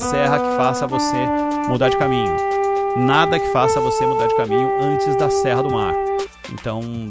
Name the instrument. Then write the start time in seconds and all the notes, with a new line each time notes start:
saxophone
0.00 B3
0.88 D4
1.78 G4
3.59 A4
4.45 G4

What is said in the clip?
serra que faça você mudar de caminho. Nada que faça você mudar de caminho antes da Serra do Mar. Então